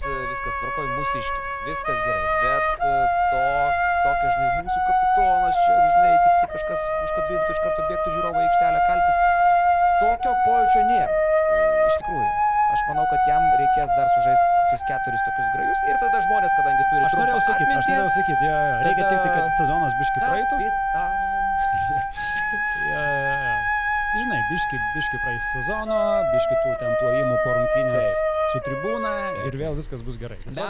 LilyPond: \new Staff \with { instrumentName = "flute" } { \time 4/4 \tempo 4 = 65 cis''2 dis''4 f''4~ | f''4 fis''4 f''4 dis''4~ | dis''4 f''2 fis''4 | dis''4 gis''4 fis''4 f''4 |
g''1~ | g''1 | gis''1 | e''4 dis''2 cis''4 | }